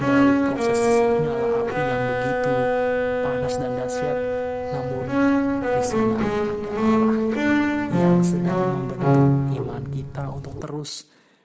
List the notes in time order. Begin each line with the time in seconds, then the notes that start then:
0.00 C#4
0.56 A#3
1.70 B3
5.07 C#4
5.62 B3
5.92 A3
6.21 G#3
6.76 A3
7.35 D4
7.91 F3
8.48 F#3
9.02 C#3